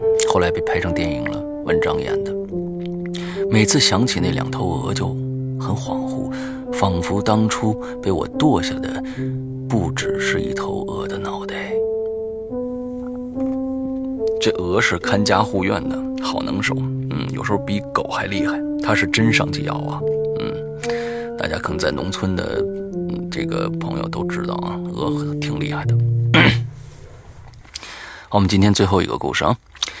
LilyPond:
\new Staff \with { instrumentName = "tuba" } { \time 4/4 \tempo 4 = 72 a4 d'4 a8 g8 f4 | g4 c2 c'4 | b2 c'4 c4 | g2 a4 b4 |
c'4 a4 b4 c'4 | c4 cis'4 d'4 d4 | a4 ais4 fis4 g8 f8 | e4 f4 d4 ais,4 | }